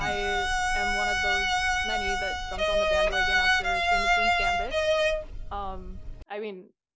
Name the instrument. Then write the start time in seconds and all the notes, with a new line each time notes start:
violin
0.00 F#5
2.57 D#5
3.11 F#5
3.63 F5
4.70 D#5